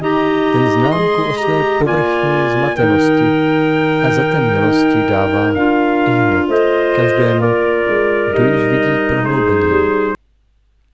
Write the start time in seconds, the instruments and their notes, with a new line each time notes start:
0.00 tuba D#4, clarinet G4 D#5, trumpet A#5
0.91 tuba G#3, clarinet G#4, trumpet C6
1.37 clarinet G4, trumpet A#5
1.83 tuba A#3, clarinet F4 D5, trumpet G#5
2.75 tuba D#3, clarinet D#4 A#4, trumpet G5
4.62 tuba D#4
5.54 tuba D4, clarinet F4, trumpet F5
6.47 tuba A3, clarinet C5, trumpet D#5
7.38 tuba A#3, clarinet A#4, trumpet D5
7.87 tuba G#3
8.31 tuba G3, clarinet D#4, trumpet D#5
9.22 tuba G#3, clarinet G#4, trumpet C5
9.69 tuba G3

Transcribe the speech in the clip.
ten známku o své povrchní zmatenosti a zatemnělosti dává i hned každému, kdo již vidí prohloubeněji.